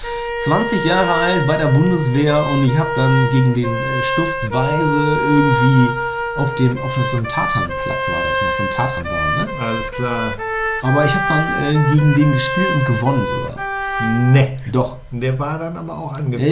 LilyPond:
\new Staff \with { instrumentName = "oboe" } { \time 4/4 \tempo 4 = 133 ais'1~ | ais'4 c''4 ais'2 | c''2 ais'2~ | ais'2. c''4 |
d''4 c''2. | d''4 c''4 b'4 a'4 | g'2 a'8 b'8 c''4~ | c''4 b'4 g'2 | }